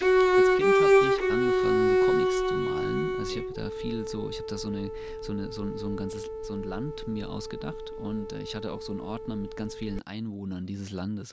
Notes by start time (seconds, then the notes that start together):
0.01 F#4
0.60 G4
1.19 F#4
3.53 A4